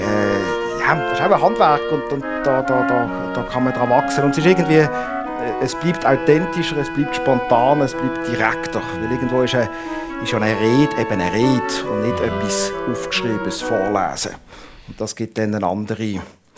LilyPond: <<
  \new Staff \with { instrumentName = "flute" } { \time 4/4 \tempo 4 = 137 d''4. dis''8 f''4 d''4~ | d''4 dis''4 f''4 dis''4~ | dis''4 f''4 fis''4 dis''8 e''8 | fis''4 gis''2. |
fis''2 gis''2~ | gis''1 | a''2. d''4 | e''8 d''8 cis''2 b'4 | }
  \new Staff \with { instrumentName = "oboe" } { \time 4/4 ais'2 c''4 ais'4~ | ais'4 gis'8 fis'8 f'4 ais'4 | gis'2 ais'4 fis'4 | b'1~ |
b'1~ | b'2. cis''4~ | cis''2 a'4 b'4~ | b'2 ais'4 fis'4 | }
  \new Staff \with { instrumentName = "clarinet" } { \time 4/4 f'1~ | f'4 dis'4 cis'2 | c'4 cis'2 b4~ | b8 fis'8 e'2.~ |
e'4 dis'4 e'2~ | e'1~ | e'2 fis'2 | g'2 fis'8 e'8 dis'4 | }
  \new Staff \with { instrumentName = "bassoon" } { \time 4/4 ais,4 ais4 a4 ais4~ | ais4 c'4 cis'4 fis4 | gis4 cis4 fis4 b8 cis'8 | dis'4 e'4 e2 |
b4 b,4 e2~ | e4 e'4. dis'8 cis'8 b8 | a2 d'8 cis'8 b4 | g4 e4 fis4 b,4 | }
>>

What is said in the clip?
äh, ja, das ist auch ein Handwerk und, und da, da, da, da kann man daran wachsen. Und es ist irgendwie, äh, es bleibt authentischer, es bleibt spontaner, es bleibt direkter. Mhm. Weil irgendwo ist, eine, ist ja eine Rede eben eine Rede und nicht mhm. etwas Aufgeschriebenes vorlesen. Und das gibt dann eine andere,